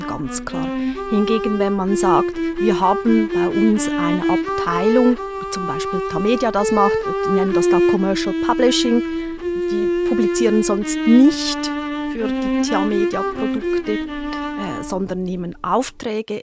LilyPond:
\new Staff \with { instrumentName = "viola" } { \time 4/4 \tempo 4 = 128 d'8 b8 c'4 g'2 | f'4 e'8 f'8 g'8 e'8 f'8 e'8 | d'4 e'8 g'8 a'4 g'4~ | g'2 a'4 g'4 |
f'4 e'2. | f'2. dis'4 | d'2 c'4 d'8 f'8 | g'8 c'8 f'8 dis'8 d'2 | }